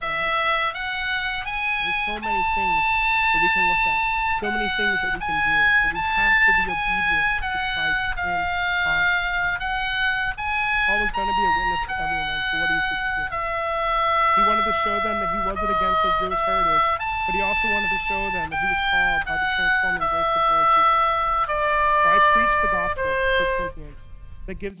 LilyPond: \new Staff \with { instrumentName = "oboe" } { \time 4/4 \tempo 4 = 81 e''4 fis''4 gis''4 a''4~ | a''2 fis''4 gis''4 | a''4 gis''4 fis''4 f''4~ | f''4 fis''4 gis''4 ais''4 |
fis''2 e''2~ | e''4 dis''4 e''4 a''4~ | a''4 g''4 fis''4 e''4~ | e''4 d''2 c''4 | }